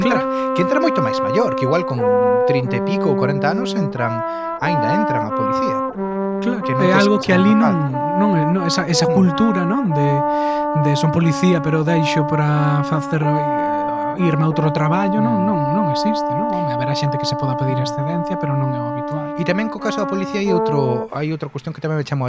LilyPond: \new Staff \with { instrumentName = "trombone" } { \time 4/4 \tempo 4 = 91 c'2. b4 | g2 e'4 d'4 | c'4 g4 c'4 cis'4 | d'4 cis'8 b8 cis'4 d'4~ |
d'4 cis'4 d'4 cis'4 | d'4. cis'8 d'2~ | d'1~ | d'2 cis'4 a4 | }